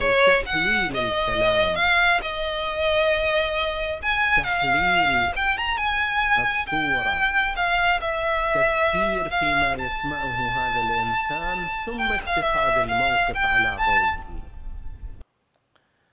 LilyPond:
\new Staff \with { instrumentName = "violin" } { \time 4/4 \tempo 4 = 135 cis''4 fis''4 dis''2 | f''4 dis''2.~ | dis''4 gis''4 f''2 | g''8 ais''8 gis''2 g''4~ |
g''4 f''4 e''2~ | e''4 f''4 a''2~ | a''2. g''8 f''8 | e''4 f''4 g''4 a''4 | }